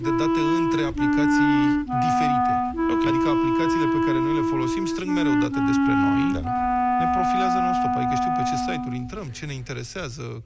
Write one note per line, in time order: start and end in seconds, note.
0.00 0.91 E4
0.95 1.84 D4
1.84 2.74 B3
2.74 5.01 E4
5.02 5.48 D4
5.48 6.39 C#4
6.40 9.13 B3